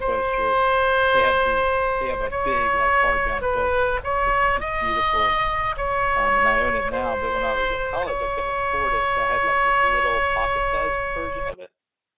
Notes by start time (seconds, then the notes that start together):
0.00 C5
2.30 C#5
3.41 B4
4.03 C#5
4.59 D#5
5.77 C#5
6.91 C5
8.06 C#5